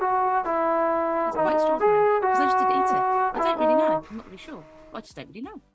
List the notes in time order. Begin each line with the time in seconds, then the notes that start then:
0.00 F#4
0.44 E4
1.35 D#4
1.80 G#4
2.22 F#4
3.38 E4
3.57 D#4